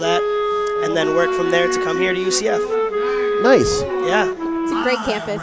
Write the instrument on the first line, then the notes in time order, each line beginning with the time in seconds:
clarinet
0.00 G#4
0.97 F#4
2.43 G#4
2.67 A4
2.90 G#4
3.85 F#4
4.36 E4